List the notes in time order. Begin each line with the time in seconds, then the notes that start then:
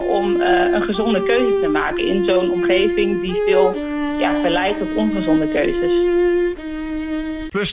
0.00 F4
0.92 G4
1.89 F4
3.28 G#4
3.73 D4
4.69 D#4
5.60 F4
6.57 D#4